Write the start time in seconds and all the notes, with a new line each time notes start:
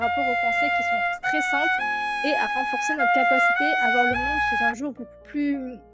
0.00 F5
1.22 F#5
1.79 G#5
2.98 F5
3.55 F#5
4.14 G#5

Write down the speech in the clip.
rapport aux pensées qui sont stressantes et à renforcer notre capacité à voir le monde sous un jour beaucoup plus